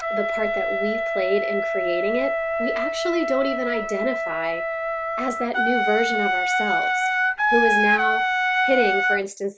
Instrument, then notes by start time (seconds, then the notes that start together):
trumpet
0.00 E5
5.53 F#5
7.37 G#5
7.98 F#5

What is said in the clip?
the part that we played in creating it, we actually don't even identify as that new version of ourselves who is now hitting, for instance,